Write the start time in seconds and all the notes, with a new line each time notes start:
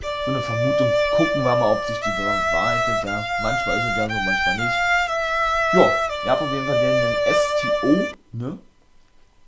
0.02 D5
2.02 E5
3.06 F5
4.09 G5
4.58 F5
5.08 E5
6.09 D5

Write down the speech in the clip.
so eine Vermutung. Gucken wir mal, ob sich die bewahrheitet. Ja, manchmal ist es ja so, manchmal nicht. Ja, ihr habt auf jeden Fall den, den STO, ne?